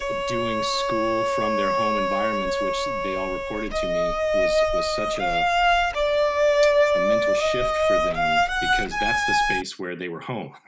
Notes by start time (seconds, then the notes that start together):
0.00 C#5
3.71 D#5
5.18 F5
5.94 D5
7.40 D#5
8.14 F5
8.48 F#5
8.91 G#5